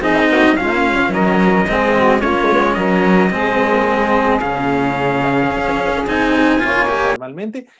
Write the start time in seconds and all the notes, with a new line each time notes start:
0.00 C4 D#4 G#4 D#5
0.28 F#4
0.56 C#4 F4 F5
1.09 F#3 A#4 D#5
1.67 G#3 C4 G#4
1.95 F#4
2.19 A#3 C#4 F4 C#5
2.49 G#3
2.74 F#3 A#4 D#5
3.30 G#3 C4 G#4
4.40 C#3 C#4 F5
5.50 C#4
6.06 C4 D#4 G#5
6.59 A#3 F4 C#5
6.87 G4